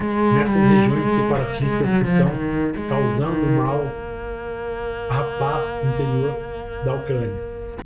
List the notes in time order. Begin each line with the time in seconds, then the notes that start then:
0.00 G#3
0.46 G3
0.89 G#3
1.39 A#3
1.62 G#3
1.84 F#3
2.04 F3
2.28 D#3
2.76 G#3
3.21 D#3
3.66 A#3